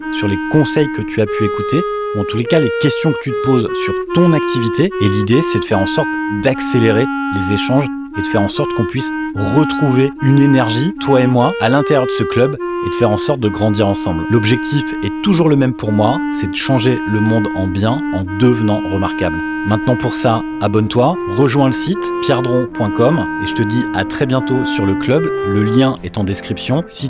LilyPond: \new Staff \with { instrumentName = "clarinet" } { \time 4/4 \tempo 4 = 74 dis'4. gis'4. ais'4 | gis'8 fis'8 f'4 fis'8 f'8 dis'4 | cis'2 dis'8 f'8 dis'8 cis'8~ | cis'8 dis'4 cis'8 ais'8 g'4 f'8~ |
f'8 dis'2. d'8~ | d'8 dis'4. d'8 dis'4.~ | dis'2 f'8 dis'8 f'4 | dis'2 d'4 g'4 | }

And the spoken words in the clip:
sur les conseils que tu as pu écouter ou en tous les cas les questions que tu te poses sur ton activité. Et l'idée, c'est de faire en sorte d'accélérer les échanges et de faire en sorte qu'on puisse retrouver une énergie, toi et moi, à l'intérieur de ce club et de faire en sorte de grandir ensemble. L'objectif est toujours le même pour moi, c'est de changer le monde en bien en devenant remarquable. Maintenant pour ça, abonne-toi, rejoins le site pierdron.com et je te dis à très bientôt sur le club. Le lien est en description. Si